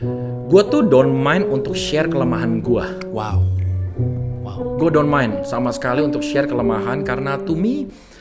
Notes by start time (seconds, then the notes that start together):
0.01 B2
0.66 B3
0.99 A#3
1.31 G#3
1.67 F#3
1.98 E3
2.64 F#3
3.28 F#2
3.97 B2
4.57 B3
5.29 C#4
5.93 D4
6.59 G3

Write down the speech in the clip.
gue tuh don't mind untuk share kelemahan gue. Wow. Wow. Gue don't mind sama sekali untuk share kelemahan karena to me